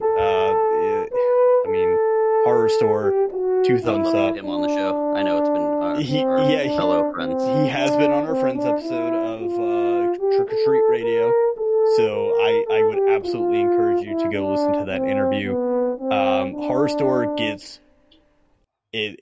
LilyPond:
\new Staff \with { instrumentName = "horn" } { \time 4/4 \tempo 4 = 109 a'2 b'4 a'4~ | a'4. g'8 fis'4 e'4 | d'2. c'4 | d'4 c'4 d'4 c'8 d'8 |
e'4 f'4. g'8 a'4 | ais'4 a'4 ais'4 a'8 g'8 | f'4. e'8 d'4 c'4 | b4 c'4 d'2 | }